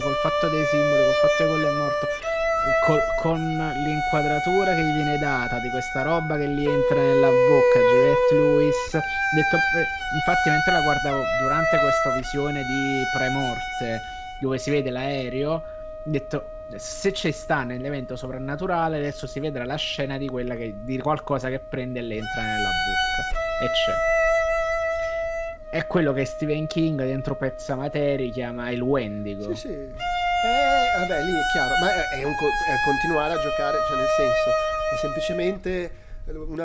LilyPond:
\new Staff \with { instrumentName = "violin" } { \time 4/4 \tempo 4 = 54 d''2 e''4 fis''4~ | fis''2 b'2 | g''4 fis''4 e''4 fis''4~ | fis''4 dis''2.~ |
dis''1 | fis''4 e''2 dis''4~ | dis''2. f''4 | fis''4 gis''4 dis''2 | }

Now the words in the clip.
col fatto dei simboli, col fatto che quello è morto, col- con l'inquadratura che gli viene data di questa roba che gli entra nella bocca, Juliette Lewis, detto, eh, infatti mentre la guardavo durante questa visione di premorte, dove si vede l'aereo, ho detto se ci sta nell'evento soprannaturale adesso si vedrà la scena di quella che di qualcosa che prende e le entra nella bocca e c'è è quello che Stephen King dentro Pezza Materi chiama il Wendigo. Sì, sì. Eh, vabbè, lì è chiaro, ma è, è un co- è continuare a giocare, cioè nel senso, è semplicemente una,